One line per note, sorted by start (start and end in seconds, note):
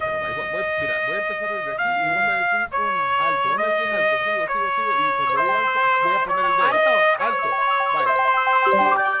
0.00 1.77 D#5
1.77 2.67 F5
2.71 3.57 C#5
3.57 4.47 D#5
4.47 5.36 C#5
5.36 6.26 C5
6.27 6.71 C#5
6.71 7.16 D#5
7.18 8.06 C#5
8.06 8.96 C5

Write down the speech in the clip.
tenerlo. Vaya, voy- voy- mira, voy a empezar desde aquí y vos me decís Uno, alto, vos me decís alto, tres. sigo, sigo, sigo y cuando diga alto voy a poner el dedo. Alto. Alto, vaya.